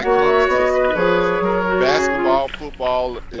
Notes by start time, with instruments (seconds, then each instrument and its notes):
0.00 bassoon A#3, clarinet F#4, oboe C#5, flute F#5
0.25 flute E5
0.47 bassoon B3, flute D#5
0.73 oboe B4
0.93 bassoon F3, clarinet G#4, flute C#5
1.40 bassoon F#3, oboe A#4
1.66 clarinet F#4
1.86 bassoon C#3, oboe G#4
2.14 clarinet F4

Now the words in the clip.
it comes to sports, basketball, football, it